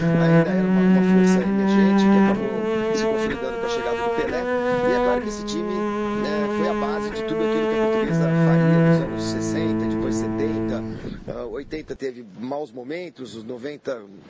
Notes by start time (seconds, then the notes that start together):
0.00 E3
0.46 F#3
1.42 G3
2.35 A3
3.32 A#3
4.30 B3
5.21 G#3
7.12 A3
8.09 E3
9.05 A2